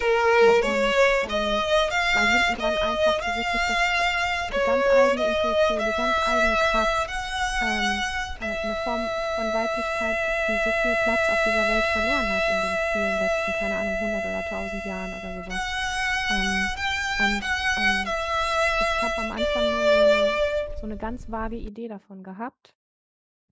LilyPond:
\new Staff \with { instrumentName = "violin" } { \time 4/4 \tempo 4 = 93 ais'4 cis''4 dis''4 f''4 | dis''4 f''2 cis''4 | dis''4 e''2 fis''4~ | fis''4 e''2.~ |
e''1~ | e''1 | fis''2 g''4 fis''4 | e''2 d''2 | }